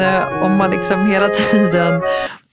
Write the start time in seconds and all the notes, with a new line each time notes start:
0.00 C#3 F4 C#5 G#5
0.30 D#3 F#4
0.59 F3 G#4
0.88 F#3
1.14 G#3 C5 D#5
1.70 C#4 C#5 F5
1.99 F#4 D#5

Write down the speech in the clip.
eh, om man liksom hela tiden